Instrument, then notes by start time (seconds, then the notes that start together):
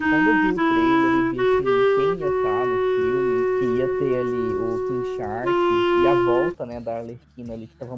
clarinet
0.00 D#4
0.54 E4
1.35 F#4
1.62 G4
2.17 F#4
5.43 F4